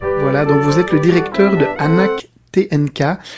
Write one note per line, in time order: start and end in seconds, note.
0.00 0.46 G3
0.00 0.45 G4
0.00 0.43 B4
0.00 1.32 D5
0.43 0.87 F#3
0.43 0.65 A4
0.43 0.87 A4
0.66 0.88 C5
0.87 1.31 G3
0.87 1.10 G4
0.87 1.11 B4
1.10 1.32 F#4
1.10 1.33 A4
1.32 1.55 C4
1.32 1.54 E4
1.32 1.75 G4
1.32 1.75 E5
1.55 1.76 B3
1.55 1.77 D4
1.75 2.20 A3
1.75 2.20 C4
1.75 2.20 A4
1.75 2.20 F#5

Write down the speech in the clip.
Voilà, donc vous êtes le directeur de ANAC TNK,